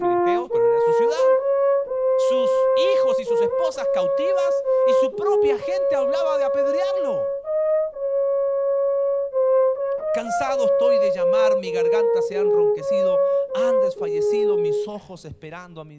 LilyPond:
\new Staff \with { instrumentName = "horn" } { \time 4/4 \tempo 4 = 129 f'4 ais'4. c''8 cis''4 | c''2. ais'8 c''8 | cis''2 c''4 gis'4 | cis''1 |
dis''4 cis''2. | c''4 cis''8 dis''8 f''8 cis''4. | c''4 ais'4. gis'4 cis''8~ | cis''4 c''4 gis'2 | }